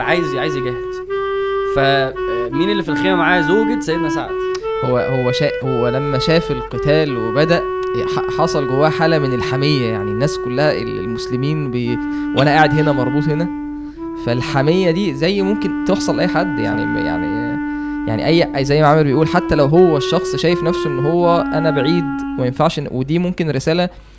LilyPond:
\new Staff \with { instrumentName = "clarinet" } { \time 4/4 \tempo 4 = 85 fis'4. g'4. fis'8 e'8 | d'4. e'8 fis'8 a'8 b'4 | a'4. g'8 fis'2~ | fis'1~ |
fis'8. d'2. e'16~ | e'4.~ e'16 d'2~ d'16~ | d'2. e'4 | fis'4 f'4 cis'2 | }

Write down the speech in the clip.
عايز عايز يجاهد. فمين اللي في الخيمة معاه؟ زوجة سيدنا سعد. هو هو شا هو لما شاف القتال وبدأ حصل جواه حالة من الحمية يعني الناس كلها ال- المسلمين بي وأنا قاعد هنا مربوط هنا. فالحمية دي زي ممكن تحصل لأي حد يعني يعني يعني أي زي ما عامر بيقول حتى لو هو الشخص شايف نفسه إن هو أنا بعيد وما ينفعش ودي ممكن رسالة